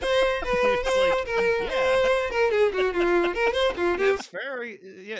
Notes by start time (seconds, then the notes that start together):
0.01 C5
0.43 B4
0.83 C5
1.25 A#4
1.69 C5
2.30 A#4
2.51 G#4
2.73 F#4
2.93 F4
3.34 A#4
3.53 C5
3.76 F4
3.98 G4